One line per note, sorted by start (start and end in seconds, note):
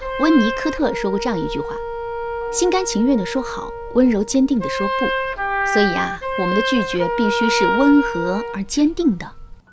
0.00 0.80 C5
0.80 4.59 A#4
4.59 5.36 C5
5.36 6.16 G4
6.21 6.99 C5
6.99 8.59 A#4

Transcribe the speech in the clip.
温尼科特说过这样一句话：“心甘情愿地说好，温柔坚定地说不。”所以啊，我们的拒绝必须是温和而坚定的。